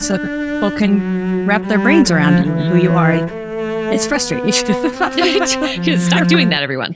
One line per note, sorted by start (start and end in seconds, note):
0.00 0.82 D4
0.82 1.63 F#3
1.63 2.04 G3
2.07 2.45 F3
2.45 3.27 E3
3.29 4.11 A3
4.13 4.93 B3
4.93 5.74 C4
5.74 6.56 F3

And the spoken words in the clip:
So people can wrap their brains around you and Mhm. who you are. It's frustrating. Stop doing that, everyone.